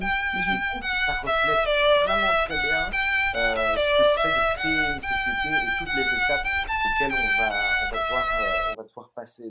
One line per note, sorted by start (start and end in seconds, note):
0.01 0.81 G5
0.81 1.23 F#5
1.26 1.65 E5
1.65 2.06 D5
2.06 2.48 E5
2.49 2.90 F#5
2.92 3.34 G5
3.34 3.55 F#5
3.56 3.76 E5
3.76 4.16 D5
4.16 4.57 E5
4.57 4.98 F#5
5.02 5.85 G5
5.85 6.44 F#5
6.44 6.65 G5
6.68 7.09 A5
7.09 7.50 G5
7.50 7.91 F#5
7.93 8.75 E5